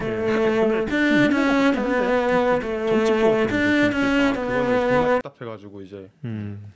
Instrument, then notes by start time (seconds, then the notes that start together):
cello
0.00 A3
0.90 D4
1.31 C#4
1.74 B3
2.62 A3
3.50 D4
3.92 C#4
4.34 B3